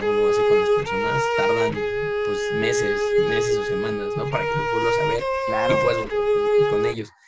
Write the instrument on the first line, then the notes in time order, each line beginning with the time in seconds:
violin
0.00 G#4
0.85 A#4
1.74 G#4
4.31 A#4
5.19 C5
6.09 G#4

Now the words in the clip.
uno hace con las personas tardan pues meses, meses o semanas, ¿no? Para que los vuelvas a ver y puedas volver a con ellos.